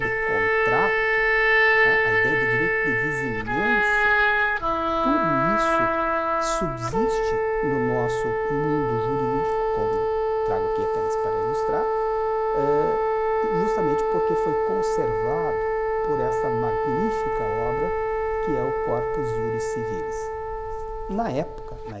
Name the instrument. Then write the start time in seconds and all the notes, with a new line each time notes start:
oboe
0.00 A4
3.46 G#4
4.60 E4
6.92 A4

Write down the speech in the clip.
de contrato, né? a ideia de direito de vizinhança, tudo isso subsiste no nosso mundo jurídico, como trago aqui apenas para ilustrar, é, justamente porque foi conservado por essa magnífica obra que é o Corpus Juris Civilis. Na época, na